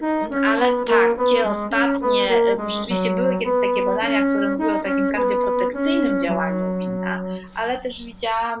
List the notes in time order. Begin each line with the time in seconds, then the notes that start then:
0.00 D#4
0.30 C#4
0.57 B3
0.86 A#3
1.17 B3
1.44 G#3
1.70 C#4
2.01 B3
2.28 A#3
2.56 G#3
2.89 F#3
3.43 B3
4.01 C#4
4.58 D#4
4.84 C#4
5.15 B3
5.72 C#4
6.28 F#3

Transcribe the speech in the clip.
mm, ale takie ostatnie, y, rzeczywiście były kiedyś takie badania, które mówiły o takim kardioprotekcyjnym działaniu wina, ale też widziałam